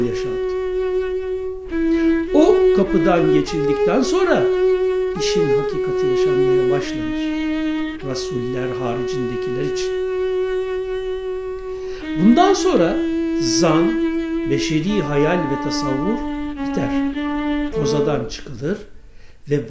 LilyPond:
\new Staff \with { instrumentName = "viola" } { \time 4/4 \tempo 4 = 105 fis'2. e'4 | fis'4 e'8 fis'8 gis'4 fis'4~ | fis'4 gis'4 fis'2 | dis'2 fis'2~ |
fis'1~ | fis'4 dis'4 e'2~ | e'2 d'2~ | d'4 cis'4 d'4 a4 | }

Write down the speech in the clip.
yaşantı. O kapıdan geçildikten sonra işin hakikati yaşanmaya başlanır. Rasuller haricindekiler için. Bundan sonra zan, beşeri hayal ve tasavvur biter. Kozadan çıkılır ve